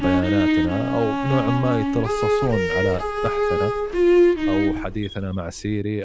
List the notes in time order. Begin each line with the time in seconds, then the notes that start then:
0.00 C#4
0.22 D#4
0.68 C#4
2.04 G#4
2.51 A#4
2.99 G#4
3.93 F4
4.36 D#4